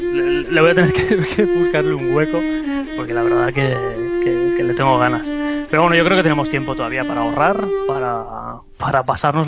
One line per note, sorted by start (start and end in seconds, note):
0.00 0.43 F4
0.46 1.33 F#4
1.35 1.74 F4
1.74 1.96 F#4
1.99 2.20 F4
2.20 2.63 D#4
2.63 2.85 C#4
2.86 3.08 D#4
3.08 3.52 F4
3.54 3.72 G#4
3.72 3.94 G4
3.94 4.80 F4
4.80 5.23 D#4
5.23 5.66 D4
5.70 6.98 D#4
6.98 7.39 D4
7.39 8.26 G4